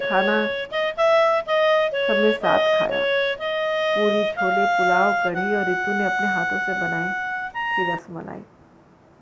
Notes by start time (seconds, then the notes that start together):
0.00 C#5
0.71 D#5
0.96 E5
1.45 D#5
1.91 C#5
2.41 D#5
2.89 C#5
3.38 D#5
4.35 F5
5.33 F#5
7.53 A#5